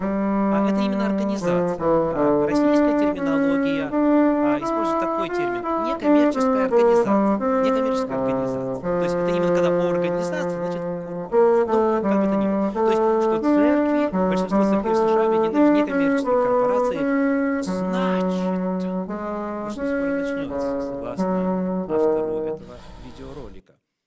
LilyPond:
\new Staff \with { instrumentName = "bassoon" } { \time 4/4 \tempo 4 = 85 g2 f8 e8 d8 d'8~ | d'8 cis'4 d'4 e'4 f'8 | e'8 d'8 c'8 ais8 g8 c'4 c8~ | c8 f2.~ f8 |
ais8 a8 g4 a4 d'4 | fis8 g8 a4 d'8 cis'8 b4 | cis'4 fis2 gis4 | cis'4 cis4 fis4 dis4 | }